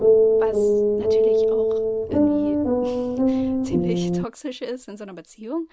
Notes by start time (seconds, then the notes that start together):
0.00 A3
0.51 G#3
1.03 A3
2.12 D4
2.65 B3
3.17 C4
3.71 F3